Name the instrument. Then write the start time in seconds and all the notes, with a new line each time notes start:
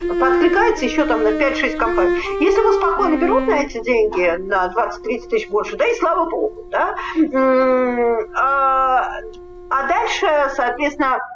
viola
0.01 F4
0.76 D#4
1.84 F4
2.24 G4
2.97 C4
3.68 F4